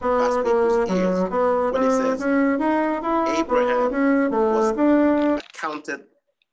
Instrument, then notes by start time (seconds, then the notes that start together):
bassoon
0.01 B3
0.44 A#3
0.88 F#3
1.29 B3
1.73 C4
2.19 C#4
2.59 D#4
3.01 E4
3.47 B3
3.90 C#4
4.30 A3
4.76 D4